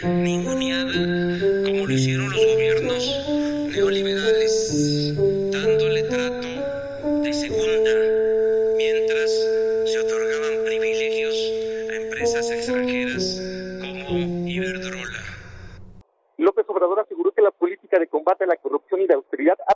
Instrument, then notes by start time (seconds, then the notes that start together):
tuba
0.02 F3
0.45 C4
0.93 F3
1.40 G3
1.86 C3
2.34 A3
2.83 B3
3.05 C#4
3.25 D4
3.75 G3
4.22 A3
4.69 D3
5.16 G3
5.62 A3
6.08 B3
6.55 C#4
7.02 D4
7.50 A3
12.19 A#3
12.66 B3
13.14 F#3
14.08 F3
14.54 F#3